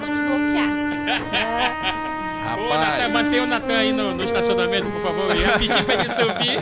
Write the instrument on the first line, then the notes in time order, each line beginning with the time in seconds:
double bass
0.00 D4
1.22 D#4
3.03 D4
3.61 C4
4.22 A#3
4.82 G#3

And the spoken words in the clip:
não desbloquear. É. Ô, Natan, mantenha o Natan aí no, no estacionamento, por favor. Eu ia pedir pra ele subir.